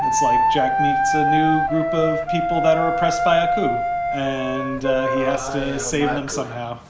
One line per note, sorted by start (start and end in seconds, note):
0.00 0.56 A5
0.56 1.68 G5
1.68 2.24 E5
2.26 4.23 F5
4.23 4.80 C#5
4.83 5.39 C5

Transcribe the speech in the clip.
It's like Jack meets a new group of people that are oppressed by Aku, and uh, he has to save them somehow.